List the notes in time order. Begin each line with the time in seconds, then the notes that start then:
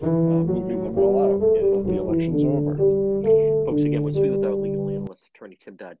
0.02 E3
0.46 F#3
0.95 G3
1.40 A3
1.60 G3
1.87 F#3
2.08 E3
2.31 D3
2.78 G3
3.23 A3
3.69 D3
4.14 G3